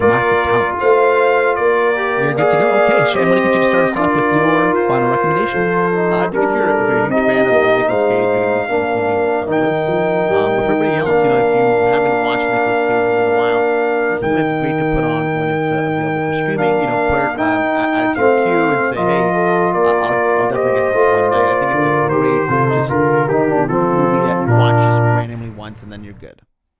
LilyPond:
<<
  \new Staff \with { instrumentName = "trumpet" } { \time 4/4 \tempo 4 = 76 d''4 f''4 d''4 f''4 | dis''4 d''4 c''2 | ais'4 dis''4 f''2 | g''2 f''2~ |
f''2 g''2~ | g''4 f''4 g''4 f''4 | dis''4 d''4 dis''4 d''4 | c''4 ais'8 g'8 a'4 ais'4 | }
  \new Staff \with { instrumentName = "horn" } { \time 4/4 ais'4 c''4 ais'4 d''4 | c''4 ais'2 a'4 | ais'8 a'8 g'4 c''4 ais'4~ | ais'1~ |
ais'1~ | ais'2. c''4 | ais'8 a'8 ais'4 c''4. ais'8~ | ais'8 a'8 ais'4 f'2 | }
  \new Staff \with { instrumentName = "trombone" } { \time 4/4 f'2~ f'8 g'8 gis'4 | g'4 f'2~ f'8 dis'8 | d'4 dis'2 d'4 | dis'2 d'2~ |
d'2 dis'2~ | dis'4 d'4 dis'4 c'4 | f'2 g'8 f'4. | g'8 f'16 dis'16 f'8 dis'16 d'16 c'4 d'4 | }
  \new Staff \with { instrumentName = "tuba" } { \time 4/4 ais4 a4 ais2 | c'4 d'8 dis'8 f'4 f4 | g4 c'8 ais8 gis4 ais4 | dis8 f8 g8 dis8 ais2~ |
ais2 dis2~ | dis4 ais4 dis'4 a4 | f4 ais4. a8 ais8 d8 | dis8 c8 d8 dis8 f4 ais,4 | }
>>